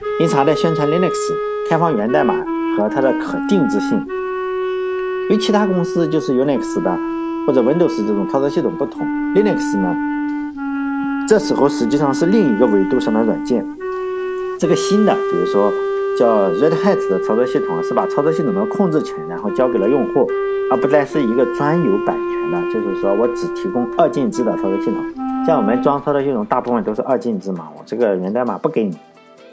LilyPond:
\new Staff \with { instrumentName = "clarinet" } { \time 4/4 \tempo 4 = 74 gis'2~ gis'8 fis'8 e'8 dis'8 | cis'4 fis'2. | e'2. d'4~ | d'4 cis'4 d'2~ |
d'4 fis'4 g'2~ | g'1 | f'4 g'4 f'2~ | f'2 e'4 c'4 | }